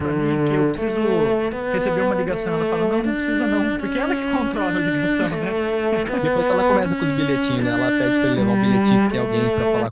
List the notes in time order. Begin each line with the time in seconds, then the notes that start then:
0.00 D3
0.76 A3
1.52 B3
2.28 A3
3.04 D4
3.79 C#4
4.55 D4
5.30 A3
6.08 B3
6.83 C#4
7.62 D4
8.36 G3
9.10 A3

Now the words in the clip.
para mim que eu preciso receber uma ligação. Ela fala, não, não precisa não, porque é ela que controla a ligação, né? Depois ela começa com os bilhetinhos, né? Ela pede para ele levar um bilhetinho que tem alguém para falar